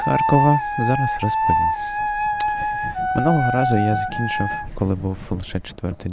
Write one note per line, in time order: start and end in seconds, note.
0.00 0.59 A5
0.59 1.18 G#5
1.20 1.75 A5
1.75 2.93 G#5
2.93 4.09 F#5
4.09 4.68 G#5